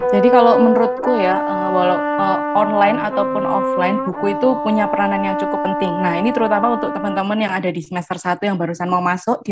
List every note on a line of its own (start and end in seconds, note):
0.00 1.03 B3
1.03 3.08 D4
3.08 4.12 C4
4.14 7.22 D4